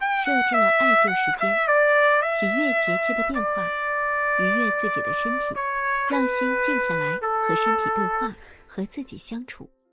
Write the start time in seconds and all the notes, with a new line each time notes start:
0.00 G5
0.25 F#5
0.53 E5
1.07 F#5
1.39 E5
1.67 D5
2.21 E5
3.34 D5
5.55 C#5
6.11 B4
7.21 A4